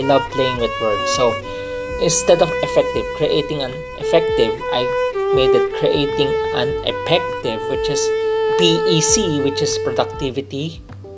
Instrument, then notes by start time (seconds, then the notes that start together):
violin
0.01 A#4
0.30 B4
0.58 C#5
1.42 B4
4.00 A4
4.59 B4
5.13 G4
5.70 A4
6.87 B4
7.43 A4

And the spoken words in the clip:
love playing with words so instead of effective creating an effective i made it creating an effective which is pec which is productivity